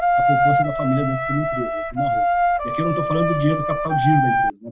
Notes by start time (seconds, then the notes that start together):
0.00 F5
0.63 E5
1.95 F5
2.58 D5
3.89 G5